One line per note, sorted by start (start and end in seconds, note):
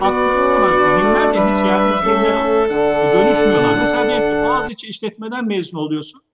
0.00 1.01 B3
0.00 0.32 B3
0.00 1.33 F#4
0.00 1.34 D5
0.32 0.66 C#4
0.69 2.00 D4
1.02 1.34 A3
1.34 2.00 G3
1.34 2.02 B4
1.34 2.67 E5
2.00 2.69 A3
2.00 2.66 C#4
2.00 4.69 A4
2.68 4.69 D3
2.68 4.68 D4
2.68 4.69 F#5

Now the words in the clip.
baktığımız zaman zihinler de hiç yerli zihinlere dönüşmüyorlar. Hı-hı. Mesela diyelim ki Boğaziçi işletmeden mezun oluyorsun.